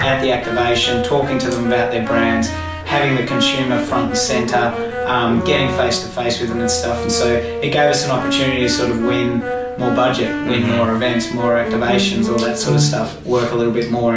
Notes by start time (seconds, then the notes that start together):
0.00 C4
0.42 F4
0.82 B3
1.24 C4
1.63 B3
2.04 C#4
2.45 D#4
2.87 E4
3.28 C#4
3.68 D4
3.91 C#4
4.08 B3
4.27 A3
4.49 G#3
4.69 A#3
4.90 B3
5.34 F#3
6.55 B3
6.94 A#3
7.75 B3
8.18 C#4
8.59 D4
9.00 C#4
9.40 B3
9.80 C#4
10.23 D4
10.60 D#4
11.01 E4
11.38 B3
11.63 A3
11.85 G3
12.23 A3
12.64 D3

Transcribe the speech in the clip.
at the activation, talking to them about their brands, having the consumer front and center, um, getting face to face with them and stuff. And so it gave us an opportunity to sort of win more budget, win more events, more activations, all that sort of stuff, work a little bit more